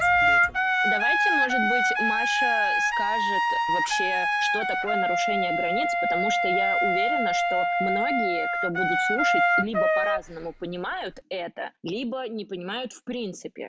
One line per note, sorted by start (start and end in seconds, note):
0.00 0.48 F5
0.54 0.99 F#5
0.99 1.48 G#5
1.48 1.95 F#5
1.95 2.91 G#5
2.91 3.88 A#5
3.89 4.61 G#5
4.61 4.85 F#5
4.87 8.74 F5
8.74 9.17 F#5
9.17 9.66 F5
9.73 10.22 D#5